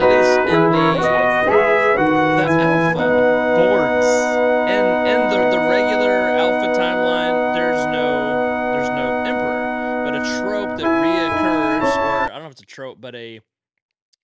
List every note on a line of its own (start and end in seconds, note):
0.00 0.47 B3
0.00 0.48 D#4
0.00 0.48 F#4
0.00 0.71 B4
0.47 0.97 E3
0.47 0.96 E4
0.47 0.72 G#4
0.73 0.97 A#4
0.73 0.98 C#5
0.96 1.47 B3
0.96 1.46 F#4
0.96 11.79 B4
0.96 1.50 D#5
1.48 1.96 G#3
1.48 1.96 G#4
1.48 1.97 E5
1.96 2.45 D#3
1.96 2.44 F#4
1.96 2.46 F#5
2.44 2.95 E3
2.44 2.93 E4
2.44 2.95 G#5
2.97 10.81 B3
2.97 10.82 D#4
2.97 10.83 F#5
10.81 11.30 E4
10.81 12.28 E4
10.81 11.80 G#5
11.31 11.80 D#4
11.79 12.28 C#4
11.79 12.28 C#5
11.79 12.28 A5